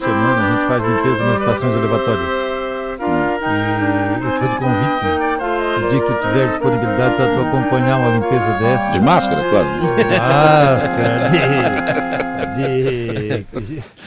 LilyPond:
<<
  \new Staff \with { instrumentName = "flute" } { \time 4/4 \tempo 4 = 150 c''4 d''4 c''4 d''4 | e''2.~ e''8 f''8~ | f''8 g''2 gis''4 g''8~ | g''4. f''8 dis''8 d''4 dis''8~ |
dis''8 f''2 g''4.~ | g''8 f''4 g''4 f''4 gis''8~ | gis''8 g''2 f''4.~ | f''1 | }
  \new Staff \with { instrumentName = "oboe" } { \time 4/4 g'2 a'8 c''4 b'8 | c''2.~ c''8 ais'8~ | ais'2~ ais'8 c''8 d''8 dis''8~ | dis''4 d''8 c''4. ais'4 |
a'8 ais'2. c''8~ | c''8 cis''2 c''4.~ | c''8 cis''4 c''8 ais'8 gis'4.~ | gis'1 | }
  \new Staff \with { instrumentName = "clarinet" } { \time 4/4 e'4 d'4 e'4 g'4~ | g'2.~ g'8 f'8~ | f'8 dis'2. d'8~ | d'8 dis'4 f'2 dis'8~ |
dis'8 d'8 dis'8 f'8 d'8 dis'4.~ | dis'8 f'4 ais4 c'4 f'8~ | f'4. e'4 c'4.~ | c'1 | }
  \new Staff \with { instrumentName = "bassoon" } { \time 4/4 c'4 b4 a4 g4 | c'2.~ c'8 d'8~ | d'8 dis'4 d'4 c'4 b8~ | b8 ais4 a4 ais4 c'8~ |
c'8 ais8 c'8 d'8 ais8 dis'8 d'8 c'8 | ais4 gis8 g4 gis8 g8 f8~ | f8 ais4 c'4 f4.~ | f1 | }
>>